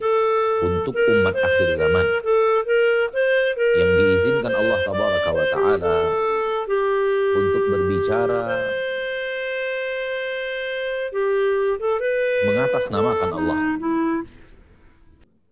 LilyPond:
\new Staff \with { instrumentName = "clarinet" } { \time 4/4 \tempo 4 = 135 a'2 ais'4 c''4 | ais'4 a'4 ais'4 c''4 | ais'2 c''4 d''4 | c''8 g'8 a'2 g'4~ |
g'2. c''4~ | c''1~ | c''4 g'4. a'8 b'4~ | b'4 a'4 dis'4 e'4 | }